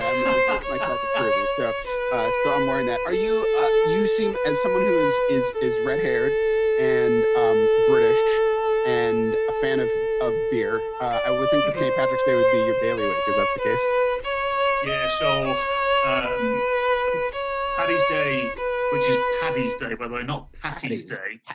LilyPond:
\new Staff \with { instrumentName = "violin" } { \time 4/4 \tempo 4 = 97 c''4 cis''2 b'4~ | b'4 a'2 b'4~ | b'4 a'2.~ | a'1~ |
a'2 d''4 c''4~ | c''4 cis''4 b'4 cis''4 | dis''4 cis''4~ cis''16 b'4.~ b'16 | cis''2 b'2 | }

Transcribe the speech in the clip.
I'm my Celtic jersey, so uh, so I'm wearing that. Are you? Uh, you seem as someone who is is is red haired and um, British and a fan of of beer. Uh, I would think that St. Mm-hmm. Patrick's Day would be your bailiwick. Is that the case? Yeah. So um, Paddy's Day which is Paddy's Day, by the way, not Patty's, Day.